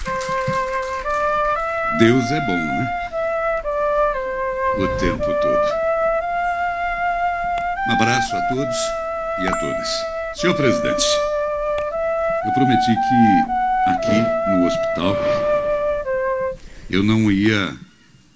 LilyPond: \new Staff \with { instrumentName = "flute" } { \time 4/4 \tempo 4 = 116 c''2 d''4 e''4 | f''2 e''4 d''4 | c''2 d''4 e''4 | f''2. g''4 |
f''8 e''2.~ e''8 | d''2. e''4 | fis''4 g''4 fis''4 e''4~ | e''4 d''2 c''4 | }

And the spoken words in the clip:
Deus é bom, né? O tempo todo. Um abraço a todos e a todas. Senhor presidente, eu prometi que aqui no hospital eu não ia